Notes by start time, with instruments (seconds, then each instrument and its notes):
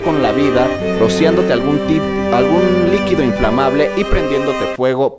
0.00 cello C4, viola D#4, violin G4 D#5
0.41 viola D4
0.78 cello F#3, viola C4, violin A4
1.53 cello G3, violin G4 D5
2.28 viola B3
3.26 viola G4, violin B4
3.99 cello C4, violin C5 D#5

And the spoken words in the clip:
con la vida rociándote algún, algún líquido inflamable y prendiéndote fuego